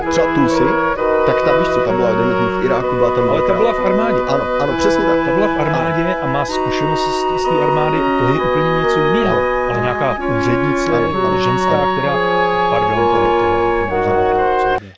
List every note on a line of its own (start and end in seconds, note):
0.00 0.95 E3
0.00 0.94 E4
0.00 0.46 G#4
0.00 0.49 B4
0.49 0.96 A#4
0.49 0.95 C#5
0.95 1.41 D#3
0.95 4.64 F#4
0.95 1.88 B4
0.95 1.88 D#5
1.41 1.87 E3
1.87 2.80 F#3
1.87 2.80 A#4
1.87 2.79 C#5
2.79 3.72 B3
2.79 7.42 B4
2.79 4.64 D#5
3.73 4.66 B2
4.66 5.58 E3
4.66 6.48 E4
4.66 6.48 G#5
5.58 6.47 E4
6.47 7.40 D#4
6.47 10.17 F#4
6.47 8.32 A#5
7.42 7.89 B3
7.42 10.19 D#5
7.89 8.35 C#4
8.35 8.81 B3
8.35 11.12 G#5
8.81 9.27 A#3
9.28 9.72 B3
9.72 10.16 G#3
10.16 11.09 C#4
10.16 11.10 F4
10.16 14.35 C#5
11.11 12.03 F#3
11.11 12.03 F#4
11.11 12.05 A#5
12.03 12.95 F3
12.03 12.93 G#4
12.03 13.89 G#5
12.93 13.87 A#3
12.93 13.85 F4
13.88 14.78 D#3
13.88 14.78 F#4
13.88 14.78 F#5
14.36 14.78 C5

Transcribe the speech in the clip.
třeba Tulsi, tak ta víš co, ta byla, dejme tomu v Iráku, byla tam ale ta dvakrát. byla v armádě. Ano, ano, přesně tak. Ta byla v armádě ano. a má zkušenost z, z té armády, to je úplně něco jiného. Ano, ale ano. nějaká úřednice, Ano, ano, ženská, ano. která, pardon, tohle, Ano. tohle neuznávám absolutně.